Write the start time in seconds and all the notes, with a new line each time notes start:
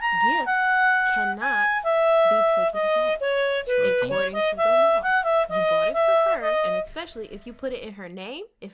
0.00 A#5
0.45 F#5
1.40 G#5
1.83 E5
2.72 D#5
3.20 C#5
3.67 B4
4.09 C#5
4.32 D#5
4.56 E5
5.02 F#5
5.23 E5
5.49 D#5
5.93 E5
6.40 D#5